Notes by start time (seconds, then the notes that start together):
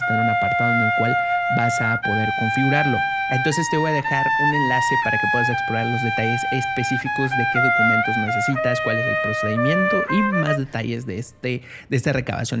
0.00 F5
2.02 G5
3.50 A#5
4.04 A5
4.52 A#5
5.03 G#5
5.51 G5
7.04 G#5
7.30 G5
7.55 F5
8.03 G5
8.27 F5
8.54 D#5
9.55 D5
10.07 C5
10.31 D5
10.46 D#5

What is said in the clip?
a tener un apartado en el cual vas a poder configurarlo. Entonces te voy a dejar un enlace para que puedas explorar los detalles específicos de qué documentos necesitas, cuál es el procedimiento y más detalles de, este, de esta recabación